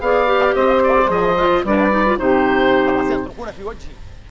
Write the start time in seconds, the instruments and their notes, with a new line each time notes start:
0.00 bassoon B3, clarinet G#4, saxophone D5, oboe F5
0.26 clarinet G4
0.54 bassoon C4, saxophone C5, oboe D#5
0.83 oboe D5
1.06 bassoon F3, clarinet G#4, oboe D#5
1.38 clarinet F4
1.63 bassoon G3, clarinet D4, saxophone B4, oboe D5
1.90 clarinet D#4
2.05 clarinet F4
2.18 bassoon C3, clarinet D#4, saxophone G4, oboe C5